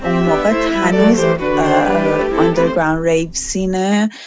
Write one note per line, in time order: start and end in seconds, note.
0.00 0.23 C4
0.00 0.25 C4
0.00 0.48 G4
0.00 0.91 E5
0.25 0.49 B3
0.25 0.48 D4
0.48 0.72 A3
0.48 0.94 E4
0.48 0.70 C5
0.73 0.93 G3
0.73 0.90 B4
0.90 1.16 F#3
0.90 1.40 A3
0.90 1.13 A4
0.90 1.14 D5
1.15 1.40 E3
1.15 1.38 G4
1.15 1.38 C5
1.38 1.86 D3
1.38 2.30 D4
1.38 1.84 F#4
1.38 1.62 B4
1.64 1.83 C5
1.83 2.09 G3
1.83 2.77 G4
1.83 2.29 B4
2.09 2.31 A3
2.30 2.52 C4
2.30 2.53 E4
2.30 2.55 A4
2.52 2.75 A3
2.52 2.77 C4
2.52 2.66 B4
2.66 2.78 C5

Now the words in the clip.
اون موقع هنوز underground rave scene